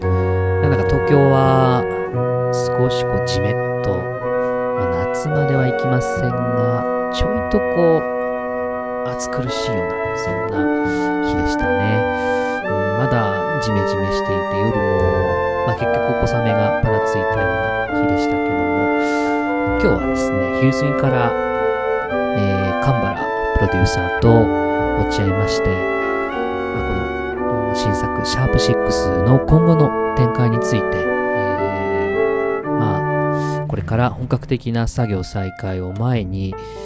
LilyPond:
<<
  \new Staff \with { instrumentName = "trumpet" } { \time 4/4 \tempo 4 = 57 cis''2 dis''2~ | dis''8 e''8 fis''4 dis''2~ | dis''4 e''4 fis''4 g''4 | a''4 ais''4 a''4 g''4 |
a''8 g''8 f''2 e''4 | fis''4 g''4 a''8 g''8 fis''4 | e''4 fis''4 d''2 | cis''4 d''4 e''4 d''4 | }
  \new Staff \with { instrumentName = "horn" } { \time 4/4 fis'1 | b'4 cis''4 b'2~ | b'4 a'2 b'4 | d''2 c''4 d''4 |
cis''4 a'4. b'8 c''4~ | c''4 d''4 a'2~ | a'8 g'8 fis'2 e'4~ | e'4 fis'4 g'4 fis'4 | }
  \new Staff \with { instrumentName = "trombone" } { \time 4/4 ais2 b2 | fis'1~ | fis'4 e'4 d'2 | a'4~ a'16 g'4~ g'16 f'8 e'8 d'8 |
e'4 d'2 g'4 | a'4 g'8 f'8 e'4 d'4 | cis'2 d'4 b4 | a4. d'4 cis'8 d'4 | }
  \new Staff \with { instrumentName = "tuba" } { \time 4/4 fis,4 fis4 b,2 | b4 ais4 b2~ | b4 cis'4 d'4 b4 | fis4 g4 a4 ais4 |
a4 d'2 c'4 | b8 a8 b4 cis'4 d'4 | a4 ais4 b4 gis4 | a4 fis8 b8 g8 a8 d4 | }
>>